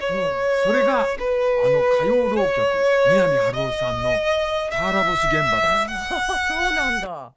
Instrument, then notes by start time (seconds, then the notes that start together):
violin
0.00 C#5
1.19 B4
2.36 C#5
3.53 D#5
4.71 E5
5.88 F#5